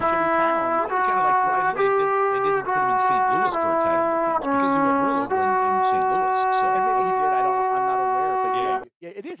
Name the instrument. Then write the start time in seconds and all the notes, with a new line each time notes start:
trombone
0.00 E4
0.89 F#4
1.76 G4
2.65 F#4
3.52 E4
4.41 C#4
5.29 F#4